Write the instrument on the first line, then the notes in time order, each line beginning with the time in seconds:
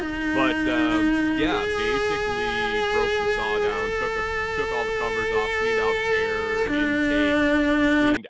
cello
0.00 D#4
1.48 G#4
3.70 A4
6.67 D4